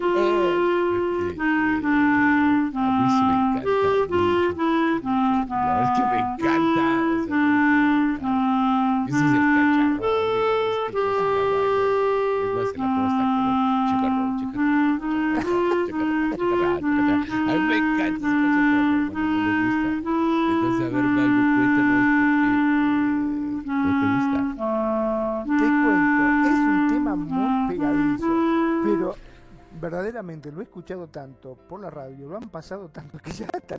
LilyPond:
\new Staff \with { instrumentName = "clarinet" } { \time 4/4 \tempo 4 = 66 f'4. dis'8 d'4 c'4 | g'8 f'8 e'8 c'8 b4 e'4 | d'4 c'4 d'4 a'4 | g'2 c'2 |
d'8 dis'8 f'8 dis'8 f'8 d'8 dis'4 | d'4 dis'4 e'4 d'4~ | d'2 cis'4 a4 | d'2 c'8 d'8 e'4 | }